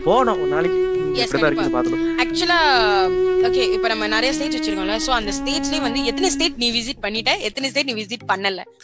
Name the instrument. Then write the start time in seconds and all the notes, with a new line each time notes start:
viola
0.00 F#4
1.32 E4
2.59 F#4
3.90 D#4
5.23 C#4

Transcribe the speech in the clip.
போனோம். ஒரு நாளைக்கு இப்படிதான் இருக்குன்னு பாக்கணும் ஆக்சுவலா ஓகே இப்ப நம்ம நிறைய ஸ்டேட் வச்சிருக்கோம்ல. சோ அந்த ஸ்டேட்ஸ்லயே வந்து எத்தனை ஸ்டேட் நீ விசிட் பண்ணிட்ட? எத்தனை ஸ்டேட் நீ விசிட் பண்ணல?